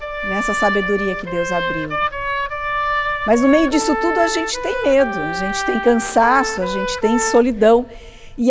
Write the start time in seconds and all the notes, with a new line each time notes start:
0.00 D5
1.25 C5
1.89 D5
2.11 C#5
2.49 D5
3.31 C#5
3.71 A4
4.53 B4
4.98 G4
6.20 A4
6.60 B4
7.01 A4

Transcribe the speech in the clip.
nessa sabedoria que Deus abriu. Mas no meio disso tudo a gente tem medo, a gente tem cansaço, a gente tem solidão. E